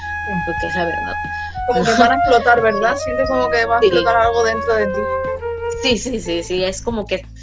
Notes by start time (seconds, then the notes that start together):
0.00 G#5
1.52 F#5
1.83 F5
2.39 C#5
2.99 D#5
3.61 C#5
3.89 C5
4.21 C#5
4.78 C5
5.40 A#4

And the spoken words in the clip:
lo que es la verdad. Como que van a explotar, ¿verdad? Sientes como que va a explotar algo dentro de ti. Sí, sí, sí, sí, es como que